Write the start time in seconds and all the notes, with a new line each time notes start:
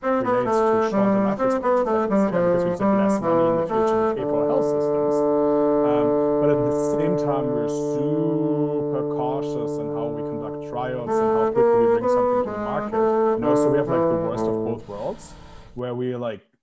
0.02 C4
0.24 B3
0.44 A3
0.90 G3
1.37 C4
1.62 B3
1.85 A3
2.09 G3
2.31 F3
2.79 G3
3.20 E3
3.68 A3
4.16 D3
11.05 A3
11.54 A#3
11.99 B3
12.44 G#3
12.90 A3
13.41 D3
13.86 E3
14.31 A2